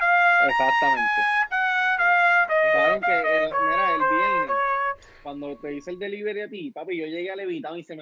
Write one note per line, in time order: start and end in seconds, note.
0.00 0.48 F5
0.48 0.96 A#5
0.96 1.46 G#5
1.50 1.98 F#5
1.98 2.48 F5
2.48 2.98 D#5
3.01 3.23 F5
3.23 3.48 D#5
3.51 4.00 C#5
4.00 4.47 C5
4.47 4.97 C#5